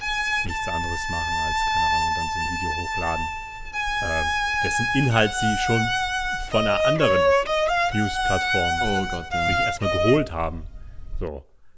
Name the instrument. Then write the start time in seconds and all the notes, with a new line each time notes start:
violin
0.00 G#5
0.48 A5
3.72 G#5
5.10 F#5
6.51 D#5
6.99 C#5
7.45 D#5
7.68 F5
7.91 F#5
9.30 F5
9.81 D#5